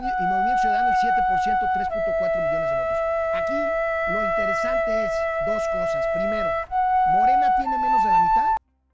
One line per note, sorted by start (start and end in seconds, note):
0.00 1.89 F#5
1.89 6.65 E5
6.68 7.63 F#5
7.65 8.57 A5